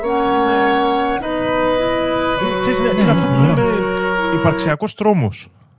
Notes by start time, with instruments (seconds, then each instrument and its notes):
0.00 bassoon A#3, clarinet C#4, oboe C#5, flute F#5
1.20 bassoon B3, clarinet D#4, oboe B4, flute D#5
1.77 clarinet E4
2.37 bassoon F#3, clarinet F#4, flute C#5
2.98 clarinet C#4
3.57 clarinet F#4, oboe A#4
4.17 clarinet E4